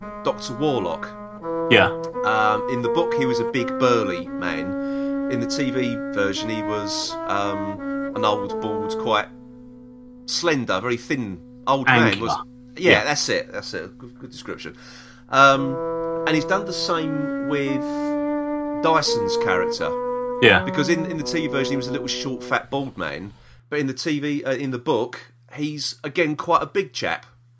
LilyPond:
\new Staff \with { instrumentName = "bassoon" } { \time 4/4 \tempo 4 = 85 gis2 e4 b4 | ais4 c'4 cis'2~ | cis'4 dis'4 e'8 dis'8 cis'8 b8 | a4 b2.~ |
b1~ | b2 e2 | cis'4 d'2 ais4 | b4 fis4 b,2 | }